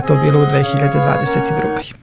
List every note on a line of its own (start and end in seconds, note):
0.00 0.60 C4
0.00 1.22 G#4
0.00 0.61 D#5
0.00 0.31 G#5
0.33 0.61 F#5
0.61 0.92 C#4
0.61 1.81 C#5
0.61 1.21 F5
0.92 1.22 B3
1.21 1.82 A#3
1.21 1.51 C#4
1.21 1.81 F#5
1.51 1.81 D#4